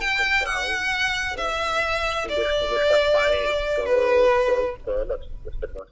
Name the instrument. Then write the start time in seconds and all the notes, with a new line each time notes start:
violin
0.00 G5
0.45 F#5
1.37 E5
2.28 D5
3.85 B4